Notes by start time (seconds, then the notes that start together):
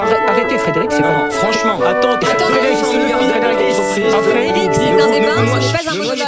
0.00 A3 A4 C#5 E5
0.22 B3 B4
0.43 C#4 E4 A4
0.66 A3
0.86 D4 F#5
1.31 C#4 E4 E5
1.77 B3 F#4 B4 D5
2.22 C#4 E4 A4 E5
2.64 D4 F#5
3.12 B3 B4
3.53 G3 E5
3.99 A3 C#4 A4
4.22 G3
4.45 F#3 D4 F#5
4.67 G3 E5
4.91 A3
5.32 A2 C#4
5.51 G4